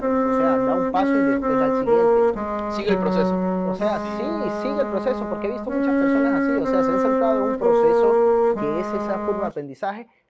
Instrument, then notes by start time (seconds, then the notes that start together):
bassoon
0.00 C4
0.93 C#4
1.40 C4
1.85 A#3
2.34 G#3
2.87 F#3
3.78 G#3
5.66 C#4
6.62 C4
7.61 A#3
8.55 G#3